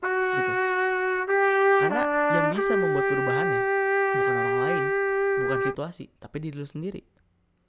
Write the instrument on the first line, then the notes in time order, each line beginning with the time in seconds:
trumpet
0.02 F#4
1.28 G4
1.90 D4
2.56 G4